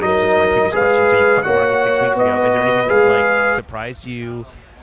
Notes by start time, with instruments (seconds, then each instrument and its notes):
0.00 tuba F#3, trombone D#4, horn A#4, trumpet D#5
0.71 tuba G#3, trombone G#4, horn B4, trumpet F5
1.42 tuba A#3, trombone F#4, horn C#5, trumpet F#5
2.14 tuba B3, horn B4, trumpet D#5
2.87 tuba G#3, trombone G#4, trumpet F5